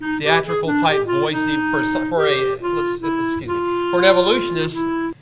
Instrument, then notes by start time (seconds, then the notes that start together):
clarinet
0.00 D#4
0.23 G4
0.45 G#4
0.64 D4
0.88 G4
1.05 F4
1.30 D#4
2.14 G4
2.59 F4
2.98 E4
3.45 F4
4.71 E4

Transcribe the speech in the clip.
theatrical type voice for, for a let's, excuse me for an evolutionist